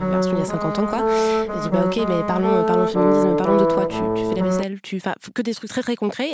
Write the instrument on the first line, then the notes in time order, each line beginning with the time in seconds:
bassoon
0.00 F#3
0.47 G#3
0.96 A3
1.47 G#3
1.70 F#3
1.96 G#3
2.41 A3
2.93 D3
3.42 E3
3.88 A2
4.38 F#3